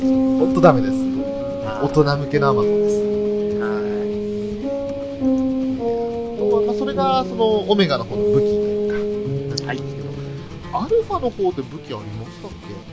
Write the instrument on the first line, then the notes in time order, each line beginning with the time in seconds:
tuba
0.00 C4
1.16 C#4
2.32 G#3
4.62 C#4
5.20 C4
5.78 A#3
6.36 G#3
6.94 F#3
8.11 G#3
9.25 C#3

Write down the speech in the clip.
感じです。ほんとダメです。はい大人向けのアマゾンです。はい。あとは、まあ、それが、その、オメガの方の武器というか、なんですけど、アルファの方で武器ありましたっ